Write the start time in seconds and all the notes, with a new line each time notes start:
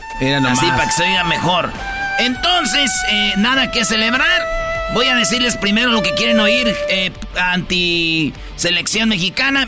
0.00 A5
1.78 G5
2.32 F#5
3.53 E5
5.89 D5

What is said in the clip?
Era nomás. Así para que se oiga mejor. Entonces, eh, nada que celebrar. Voy a decirles primero lo que quieren oír eh, anti selección mexicana.